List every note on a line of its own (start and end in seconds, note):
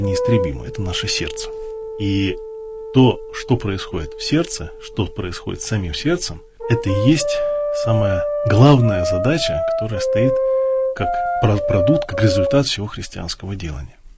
0.00 0.52 B4
0.52 6.58 A4
6.60 6.86 A#4
6.86 7.13 C5
7.16 8.78 D5
8.78 9.33 D#5
9.35 9.90 E5
9.91 10.98 C5
10.98 11.53 F5
11.54 12.09 D5
12.10 12.65 C#5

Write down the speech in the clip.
неистребимое. Это наше сердце. И то, что происходит в сердце, что происходит с самим сердцем, это и есть самая главная задача, которая стоит как продукт, как результат всего христианского делания.